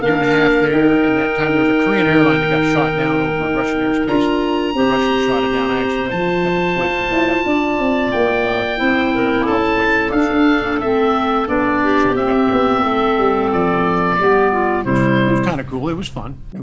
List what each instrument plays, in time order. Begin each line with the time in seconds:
0.00 tuba A#3, clarinet D4 A#4, oboe F5
0.70 clarinet D#4, tuba D#4, oboe G5
2.05 tuba D#3
3.39 tuba D#4
4.06 tuba D4, clarinet F4, oboe A#5
4.73 tuba C4, clarinet G4 C5
6.09 tuba F3, clarinet F4, oboe A5
6.77 tuba F4
7.09 tuba E4
7.45 tuba D4, clarinet D5
7.78 tuba C4
8.11 tuba A#3, oboe G5
8.77 tuba C4, clarinet E4 C5
9.14 clarinet A#4
9.44 tuba C#4, clarinet A4, oboe A5
10.12 tuba D4, clarinet D4, oboe F5
10.79 tuba A3, clarinet C4, oboe E5
11.47 tuba B3, clarinet D4, oboe D5
11.83 clarinet G4
12.14 tuba C4, clarinet C4, oboe E5
12.51 tuba B3
12.82 tuba A3, clarinet A4
13.18 tuba G3
13.52 tuba F3, oboe D5
14.18 tuba G3, clarinet B3 G4
14.51 clarinet F4
14.83 tuba C3, clarinet G3 E4, oboe C5